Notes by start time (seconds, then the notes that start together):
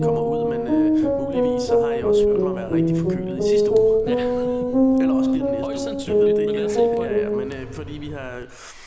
0.00 A#3
0.67 D#4
1.02 C#4
1.34 B3
1.68 A#3
2.02 G#3
2.35 F#3
2.70 E3
3.04 F#3
3.38 G#3
3.70 A3
4.06 B3
4.72 C4
5.39 C#4
6.07 G#3
6.75 A#3
7.08 G#3